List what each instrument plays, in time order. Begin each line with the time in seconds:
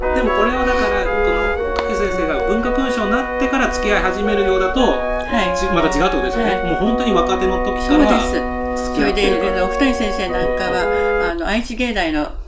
0.00 tuba B3, trombone D#4, horn F#4, trumpet B4
0.25 trombone E4, trumpet C#5
0.52 trombone F#4, horn B4, trumpet D#5
1.05 tuba G#3, trombone G#4, trumpet F5
1.55 tuba A#3, trombone F#4, horn C#5, trumpet F#5
2.10 tuba F#3
2.37 tuba A#3
2.63 tuba B3, horn B4, trumpet D#5
4.20 tuba A#3, horn C#5, trumpet F#5
4.73 tuba B3, horn D#5, trumpet G#5
5.27 tuba C#4, trombone F4, horn C#5
5.78 tuba F#3, trombone F#4, trumpet A#5
6.02 trumpet G#5
6.31 tuba A#3, trumpet F#5
6.83 tuba B3, horn B4, trumpet D#5
9.20 tuba A#3, trumpet C#5, horn C#5
10.27 tuba B3, horn B4, trumpet D#5
10.79 tuba G#3, trombone G#4, trumpet F5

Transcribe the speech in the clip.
でもこれをだからこの奥先生が文化勲章になってから付き合い始めるようだと、はい、また違うってことですよね、はい、もう本当に若手の時からそうです。それで奥谷先生なんかは、うん、あの愛知芸大の